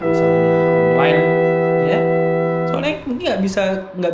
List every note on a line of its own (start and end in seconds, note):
0.00 2.82 E3
0.00 2.81 B3
0.00 2.82 G4
0.00 2.82 E5